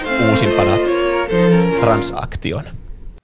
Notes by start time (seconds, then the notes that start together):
0.00 A3 C5 F5
0.06 C4
0.42 F4
0.49 D#5
0.86 A#3 C#5
1.11 A#4
1.27 F3 D#4 A4 C5
1.49 C#4 A#4
1.70 A#2
1.76 F4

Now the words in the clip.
uusimpana transaktion.